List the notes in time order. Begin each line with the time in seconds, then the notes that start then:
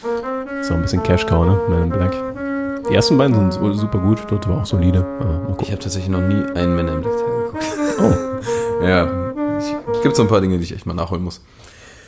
0.03 A#3
0.22 C4
0.45 C#4
0.95 A3
1.40 A#3
1.89 C4
2.34 C#4
2.83 A#3
3.29 F#3
3.75 G#3
4.67 C#3
6.09 C#4
6.57 C4
7.02 A#3
7.53 D#4
7.75 D4
7.95 C4
8.44 A#3
8.90 C4
9.34 D4
9.85 A#3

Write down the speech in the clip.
ist auch ein bisschen Cash-Cow, ne? Man in Black. Die ersten beiden sind super gut, dritte war auch solide. Ja, mal Ich habe tatsächlich noch nie einen Men in Black Teil geguckt. Oh, Ja, ich, gibt so ein paar Dinge, die ich echt mal nachholen muss.